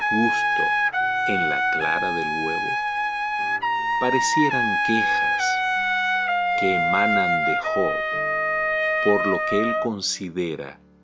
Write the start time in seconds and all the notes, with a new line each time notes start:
0.00 G#5
0.92 F#5
1.80 G#5
3.61 A#5
4.50 G#5
5.39 F#5
6.27 F5
7.63 D#5